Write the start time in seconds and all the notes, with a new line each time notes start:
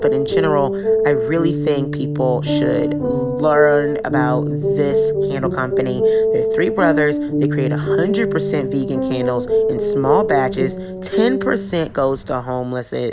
0.00 A3
0.30 G3
0.83 A3
1.35 D3
2.45 D4
3.00 B3
3.52 A3
4.08 D3
4.61 G3
4.89 A3
5.14 G3
5.43 F#3
5.69 G3
5.97 A3
6.78 D4
7.29 D3
7.85 G3
8.94 C4
9.19 B3
9.47 A3
9.75 G#3
10.04 A3
10.27 G3
10.58 F#3
11.10 G3